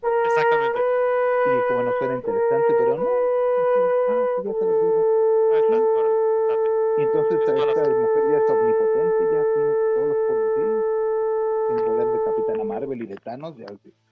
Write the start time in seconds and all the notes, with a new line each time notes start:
0.02 A#4
0.74 B4
2.24 A#4
2.97 B4
4.45 A4